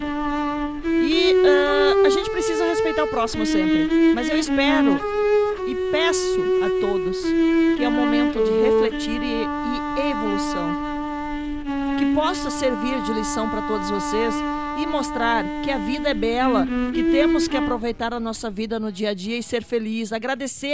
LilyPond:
\new Staff \with { instrumentName = "viola" } { \time 4/4 \tempo 4 = 108 d'4. e'8 fis'4 g'4 | a'2 dis'4 e'8 dis'8 | cis'4 gis'4 fis'2~ | fis'4 e'4 d'4 a4 |
d'1~ | d'4 cis'4 d'2~ | d'1~ | d'4. c'8 b8 e'4 d'8 | }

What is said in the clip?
E ah, a gente precisa respeitar o próximo sempre. Mas eu espero e peço a todos que é um momento de refletir e, e evolução. Que possa servir de lição para todos vocês e mostrar que a vida é bela, que temos que aproveitar a nossa vida no dia a dia e ser feliz, agradecer